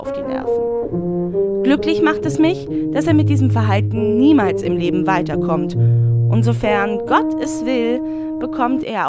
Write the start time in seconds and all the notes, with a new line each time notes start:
0.04 C#4
0.24 C4
0.44 A#3
0.92 F3
1.32 G3
1.77 G#3
2.23 C#3
2.66 D#3
3.08 G#2
3.95 G#3
4.41 G3
4.64 F3
4.83 D#3
5.32 F3
5.73 A#2
6.63 A#3
7.06 D#4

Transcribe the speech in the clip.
auf die Nerven. Glücklich macht es mich, dass er mit diesem Verhalten niemals im Leben weiterkommt. Und sofern Gott es will, bekommt er